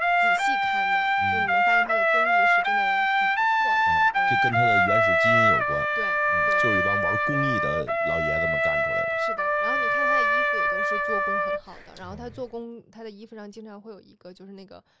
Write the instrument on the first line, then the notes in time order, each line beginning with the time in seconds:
trumpet
0.00 F5
0.38 G5
1.47 F5
1.88 E5
2.25 F5
2.64 G5
3.36 A5
4.14 G5
4.52 F5
4.87 E5
5.59 D5
7.87 E5
9.37 D5